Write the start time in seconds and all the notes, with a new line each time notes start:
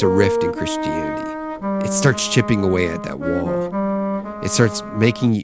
0.00 A#3
0.55 D#4
1.61 G3
2.10 G#3
3.19 C#4
3.43 F3
3.70 G3
4.22 G#3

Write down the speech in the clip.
a rift in Christianity. It starts chipping away at that wall. It starts making